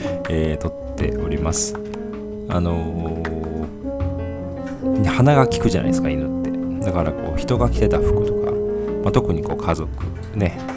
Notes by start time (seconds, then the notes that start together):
0.00 C#4
0.96 G#3
3.82 C#4
4.82 C4
5.32 A#3
5.82 C4
6.77 C#4
7.75 G#3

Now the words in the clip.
えー、撮っております。あのー、鼻が利くじゃないですか、犬って。だからこう人が着てた服とか、まあ、特にこう家族、ね、